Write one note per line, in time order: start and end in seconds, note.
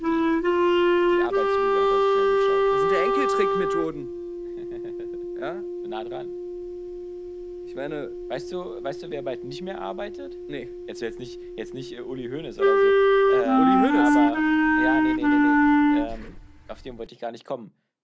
0.00 0.41 E4
0.41 1.28 F4
1.29 3.87 G4
3.87 12.56 F4
12.58 13.44 G4
13.44 13.87 C4
13.87 14.31 D4
14.31 15.18 D#4
15.19 16.06 D4